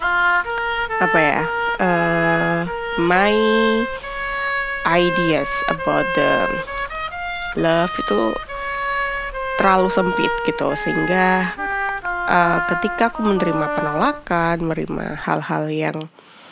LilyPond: \new Staff \with { instrumentName = "oboe" } { \time 4/4 \tempo 4 = 135 f'4 ais'4 a'4 ais'4 | gis'2 ais'4 c''4~ | c''4 cis''2 c''4 | cis''4 c''2 cis''8 dis''8 |
f''4 dis''2 cis''4~ | cis''4 c''4 ais'2 | gis'2 g'4 f'4~ | f'4. dis'8 d'2 | }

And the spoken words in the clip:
apa ya uh, my ideas about the love itu terlalu sempit gitu. Sehingga uh, ketika aku menerima penolakan menerima hal-hal yang